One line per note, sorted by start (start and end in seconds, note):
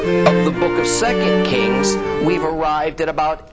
0.00 0.52 F3
0.00 0.29 F4
0.00 0.49 A4
0.00 0.53 C5
0.29 0.53 D#4
0.52 1.05 A#2
0.52 2.50 D4
0.52 1.02 F4
0.52 1.03 A#4
1.03 1.51 F#3
1.03 1.51 A4
1.03 1.52 D5
1.51 2.00 G3
1.51 2.25 G4
1.51 2.01 A#4
2.01 2.51 D3
2.01 2.51 A4
2.26 2.50 F#4